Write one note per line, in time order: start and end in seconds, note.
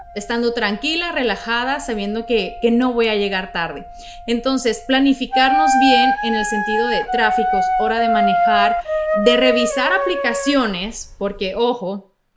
0.00 5.29 F5
5.29 6.15 G5
6.15 7.03 G#5
7.05 7.94 F#5
7.94 8.82 F5
8.84 9.70 D#5
9.70 10.58 C#5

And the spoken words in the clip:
estando tranquila, relajada, sabiendo que, que, no voy a llegar tarde. Entonces, planificarnos bien en el sentido de tráficos, hora de manejar, de revisar aplicaciones, porque, ojo,